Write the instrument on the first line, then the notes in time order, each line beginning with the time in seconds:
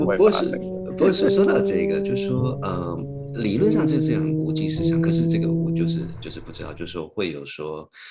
tuba
0.00 F#3
1.17 G3
2.37 C#3
3.57 D#3
4.77 E3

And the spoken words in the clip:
不是，不是说到这个，就是说，嗯，理论上这是很国际市场，可是这个我就是就是不知道，就是说会有说，